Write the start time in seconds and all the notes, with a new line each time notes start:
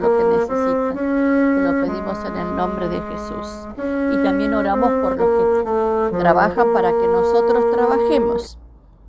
0.00 A#3
0.47 C4
0.93 C#4
1.86 G#3
3.76 C#4
4.71 C4
5.17 A#3
5.64 A3
6.10 F3
6.54 A#3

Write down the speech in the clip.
lo que necesitan. Te lo pedimos en el nombre de Jesús. Y también oramos por los que trabajan para que nosotros trabajemos